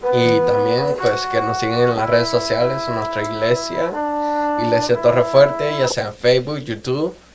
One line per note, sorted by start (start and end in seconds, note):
0.01 0.97 B3
0.97 1.96 F#4
1.98 3.93 E4
3.93 4.91 D4
4.91 5.90 E4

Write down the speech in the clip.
Y también pues que nos siguen en las redes sociales, nuestra iglesia, Iglesia Torre Fuerte, ya sea en Facebook, YouTube.